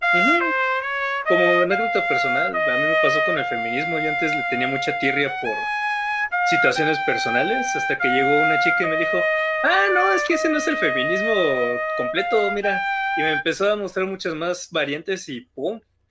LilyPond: \new Staff \with { instrumentName = "trumpet" } { \time 4/4 \tempo 4 = 143 f''4 c''4 cis''4 dis''4 | f''2 dis''2 | f''1~ | f''8 fis''8 gis''2 f''4 |
g''2. f''4~ | f''4 dis''2 d''4~ | d''8 dis''2.~ dis''8~ | dis''4 f''4 g''2 | }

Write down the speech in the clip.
Como anécdota personal, a mí me pasó con el feminismo. Yo antes le tenía mucha tirria por situaciones personales, hasta que llegó una chica y me dijo, ah, no, es que ese no es el feminismo completo, mira. Y me empezó a mostrar muchas más variantes y ¡pum!